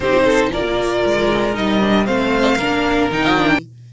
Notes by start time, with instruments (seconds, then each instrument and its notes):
0.00 cello C4, viola D#4, violin G4 C5
0.24 violin A4
0.52 cello A#3, viola F4, violin A#4 D5
1.05 cello G#3
1.54 cello G3, viola D#4, violin D#5
1.81 viola D4
2.05 cello A3, viola C4, violin C5 F5
2.56 cello A#3, viola D4, violin A#4
3.11 cello D#3, viola D#4, violin G5
3.36 viola D4